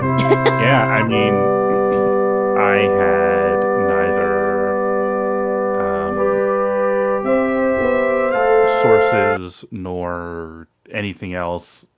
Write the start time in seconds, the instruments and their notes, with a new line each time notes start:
0.00 tuba C3, trombone E4, horn G4, trumpet C5
1.07 tuba G3, trombone B3, trumpet D5
6.16 trombone G4, horn B4
7.23 tuba C4, horn C5, trumpet E5
7.79 tuba B3
8.31 tuba A3, trombone A4, trumpet F5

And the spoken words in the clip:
yeah, I mean, I had neither um, uh, sources nor anything else.